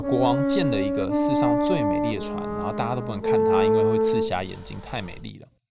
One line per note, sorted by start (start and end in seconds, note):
0.00 1.07 C#4
1.07 2.14 D4
2.14 3.21 G#3
3.21 4.28 A3